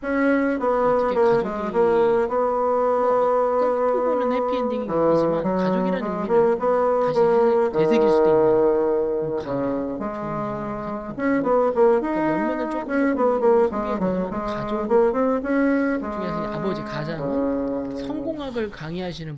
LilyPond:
\new Staff \with { instrumentName = "bassoon" } { \time 4/4 \tempo 4 = 105 cis'4 b4 ais8 gis8 ais4 | b1~ | b8 e4 fis4 gis8 ais8 b8~ | b8 ais4 dis2~ dis8~ |
dis8 cis4 gis2 cis'8 | b8 ais8 dis'4. cis'8 b8 ais8 | gis8 fis8 gis4 ais8 c'8 cis'4 | gis2 cis2 | }